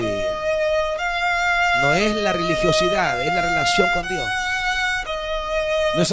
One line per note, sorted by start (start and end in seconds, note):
0.00 0.98 D#5
0.98 1.99 F5
1.99 3.01 D#5
3.03 4.03 F5
4.03 5.04 F#5
5.05 6.07 D#5